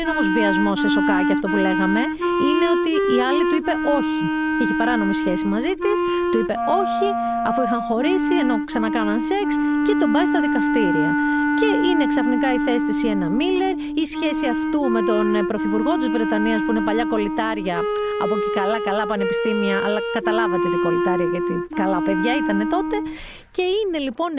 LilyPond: \new Staff \with { instrumentName = "clarinet" } { \time 4/4 \tempo 4 = 83 dis'4 d'4 dis'4 f'4 | g'8 f'8 dis'2. | f'4 ais2 d'4 | dis'4 d'2.~ |
d'2.~ d'8 dis'8~ | dis'8 f'4 dis'2~ dis'8~ | dis'8 gis'2 ais'4. | f'2 dis'2 | }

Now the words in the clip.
είναι όμως βιασμός σε σοκάκι αυτό που λέγαμε, είναι ότι η άλλη του είπε όχι είχε παράνομη σχέση μαζί της, του είπε όχι, αφού είχαν χωρίσει, ενώ ξανακάναν σεξ και τον πάει στα δικαστήρια. Και είναι ξαφνικά η θέση της Ιένα Μίλλερ, η σχέση αυτού με τον ε, πρωθυπουργό της Βρετανίας που είναι παλιά κολυτάρια από και καλά καλά πανεπιστήμια, αλλά καταλάβατε τι κολυτάρια γιατί καλά παιδιά ήταν τότε. Και είναι λοιπόν